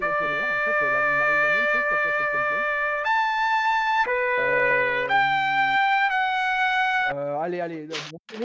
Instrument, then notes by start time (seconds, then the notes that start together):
trumpet
0.00 D5
3.04 A5
4.06 B4
5.08 G5
6.10 F#5